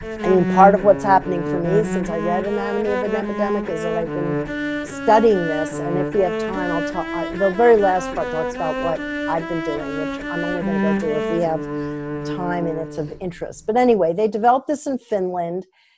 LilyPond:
\new Staff \with { instrumentName = "cello" } { \time 4/4 \tempo 4 = 147 a8 gis8 fis4 cis4 d4 | e8 fis8 gis4 ais4 b8 a8 | gis4 a4 d4 d'4 | cis'4 d'4 d4 a4 |
d'4 e'4 f'8 e'8 d'8 c'8 | b4 c'4 d'4 e'4 | cis'4 d'4 g4 a4 | d1 | }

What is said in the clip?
I mean, part of what's happening for me since I read Anatomy of an Epidemic is that I've been studying this. And if we have time, I'll talk. The very last part talks about what I've been doing, which I'm only going to go to if we have time and it's of interest. But anyway, they developed this in Finland.